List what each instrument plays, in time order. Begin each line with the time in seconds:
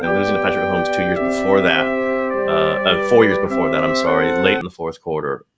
0.00 tuba B3, horn D5, trumpet G5
0.06 trombone G4
1.15 tuba C4, trumpet E5
1.74 horn C5
2.30 tuba G3, trumpet D5
2.90 horn B4
3.48 tuba C4, horn C5, trumpet E5
4.06 trombone A4, trumpet F#5